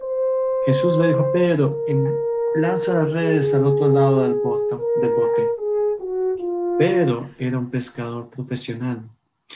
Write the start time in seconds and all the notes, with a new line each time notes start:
0.00 C5
1.61 A#4
3.19 G#4
4.78 A#4
5.57 G#4
5.99 F#4
6.37 F4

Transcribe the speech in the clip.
Jesús le dijo a Pedro, lanza las redes al otro lado del bote. Del bote. Pedro era un pescador profesional.